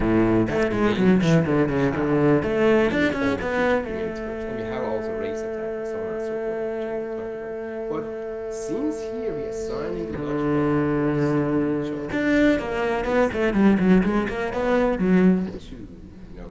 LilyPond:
\new Staff \with { instrumentName = "cello" } { \time 4/4 \tempo 4 = 124 a,4 a8 gis8 fis8 e8 d8 cis8 | d4 a4 d'8 cis'8 b4 | a1~ | a1~ |
a1~ | a4 d2.~ | d4 d'4 ais4 b8 a8 | g8 fis8 gis8 ais8 b4 fis4 | }